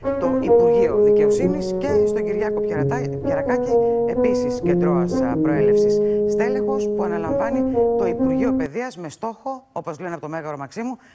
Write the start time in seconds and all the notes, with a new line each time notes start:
0.03 C#4
0.22 C4
0.46 A#3
0.91 G#3
1.41 F#3
1.88 G#3
2.76 C#3
3.23 C#4
3.46 B3
3.68 A#3
4.15 B3
4.62 F3
5.11 C4
5.31 D#3
5.53 G#3
7.28 C#4
7.51 C4
7.73 A#3
8.18 C4